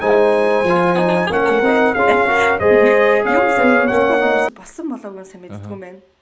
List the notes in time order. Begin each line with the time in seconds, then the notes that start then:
0.00 G#3 D#4 C5 G#5
0.63 F3 F4
0.96 D#4
1.30 A#3 C#4 A#4 F#5
1.61 C4 D#4
1.94 C#4 F4 G#4 F5
2.27 F#4 A#4
2.59 G#3 G#4 C5 D#5
3.24 C#4 C#5 F5
3.57 B3
3.87 A#3 C#4 F#5
4.19 D#4